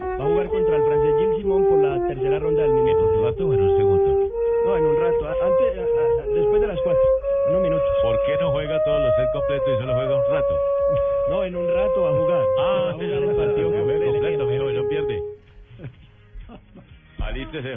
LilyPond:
\new Staff \with { instrumentName = "horn" } { \time 4/4 \tempo 4 = 125 fis'8 gis'8 a'2 g'4 | f'8 g'8 a'2 g'4~ | g'4 ais'2 c''4 | ais'4 gis'4 c''4 cis''4~ |
cis''2 dis''4. cis''8 | c''8 dis''8 cis''2. | c''2. gis'4~ | gis'1 | }